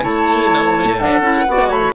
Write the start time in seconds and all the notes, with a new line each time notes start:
0.00 A3 E4 C#5 A5
0.97 D4 A4 F#5
1.20 C#4 E4
1.47 B3 F#4 D5
1.68 A3 C#5 B5